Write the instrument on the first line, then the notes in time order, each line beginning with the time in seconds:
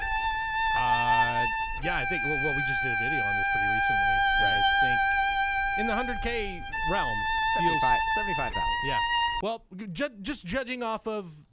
violin
0.00 A5
1.82 G5
6.72 A5
8.52 A#5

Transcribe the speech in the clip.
Uh, yeah, I think. Well, well, we just did a video on this pretty recently, and I think in the 100k realm feels 75 75,000. Yeah. Well, ju- just judging off of